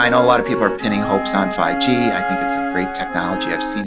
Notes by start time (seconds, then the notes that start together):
0.00 A#3 C#4 F4 C#5
0.41 C#4 F#4
0.78 G#3 C4 G#4 D#5
1.55 C#4 F5
2.70 F#5
3.07 C4 D#4 G#5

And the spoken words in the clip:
I know a lot of people are pinning hopes on 5G. I think it's a great technology. I've seen